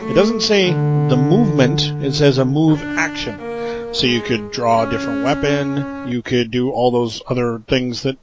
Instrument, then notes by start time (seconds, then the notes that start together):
double bass
0.00 A3
0.65 D3
2.74 D4
3.38 A#3
4.04 G#3
4.75 C#4